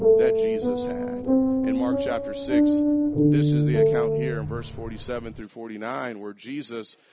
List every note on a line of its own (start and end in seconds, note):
0.00 0.61 A3
0.61 1.24 B3
1.26 1.89 C4
1.89 2.49 C#4
2.49 3.11 D4
3.15 3.73 D3
3.73 4.35 A3